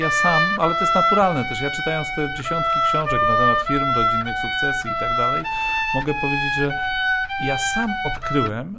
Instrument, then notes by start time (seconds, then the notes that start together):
oboe
0.00 D5
0.61 E5
1.21 F#5
2.44 E5
3.05 D5
3.65 E5
4.25 F#5
4.85 E5
5.43 A5
6.07 G#5
6.69 F#5
7.28 G5
7.87 F#5
8.21 E5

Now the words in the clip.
Ja sam, ale to jest naturalne też. Ja czytając te dziesiątki książek na temat firm rodzinnych, sukcesji i tak dalej, mogę powiedzieć, że ja sam odkryłem,